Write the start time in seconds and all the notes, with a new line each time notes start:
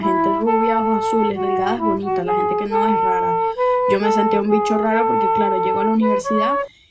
0.00 E4
0.44 A4
1.32 F#4
1.77 E4
2.01 F#4
2.23 G#4
2.69 A4
3.55 B4
4.00 A4
4.44 G#4
4.88 A4
5.99 B4
6.21 C#5